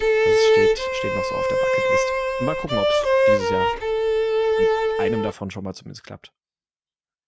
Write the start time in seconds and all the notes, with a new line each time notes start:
0.00 A4
0.77 C5
2.69 D5
3.04 C5
3.39 A#4
3.80 A4